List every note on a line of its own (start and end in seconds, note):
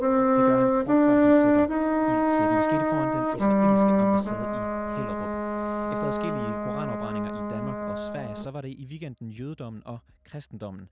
0.00 0.85 C4
0.86 1.68 D4
1.68 3.37 D#4
3.38 4.23 G3
4.24 8.45 G#3